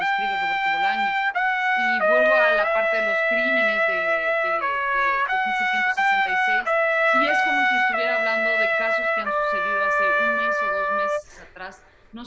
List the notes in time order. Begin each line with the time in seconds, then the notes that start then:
0.00 G5
1.34 F#5
2.00 D#5
2.63 E5
4.60 C#5
5.28 F#5
5.96 G5
6.28 F#5
6.65 E5
7.27 F#5
7.93 E5
9.25 D5